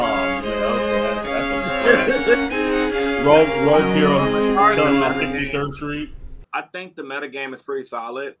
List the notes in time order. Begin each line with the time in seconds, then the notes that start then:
0.00 C#4 G#4 C#5 F5
0.41 G#3 C5 D#5
1.22 C#4 C#5 F5
1.66 C4
2.08 A#3 C#4 F#5
2.50 C4 D#4 G#4 G#5
2.70 F#5
2.89 C#4 F5
3.32 A#3 A#4
3.74 F#3 D#5
4.16 G#3 C4 G#4
4.58 C#3 C#4 F5
5.02 C4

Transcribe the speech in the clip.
Oh man, okay, that, that's gonna be fun. Man, Rogue Rogue Hero Um, as far as chilling on meta 63rd Street. I think the meta game is pretty solid.